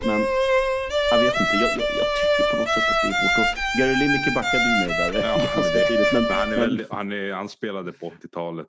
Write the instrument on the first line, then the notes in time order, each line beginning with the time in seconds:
violin
0.01 C5
0.90 D5
1.33 E5
1.79 D5
2.65 E5
3.10 F5
3.55 G5
4.41 F5
4.88 E5
5.13 D5